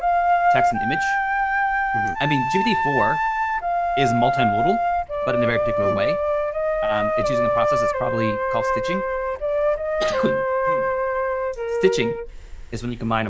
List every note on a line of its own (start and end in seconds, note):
0.00 0.72 F5
0.73 2.15 G5
2.15 3.59 A5
3.60 5.05 F5
5.08 6.52 D5
6.52 7.23 D#5
7.23 7.93 D5
7.93 9.37 C5
9.39 9.76 D5
9.76 10.12 D#5
10.12 11.55 C5
11.55 12.28 A#4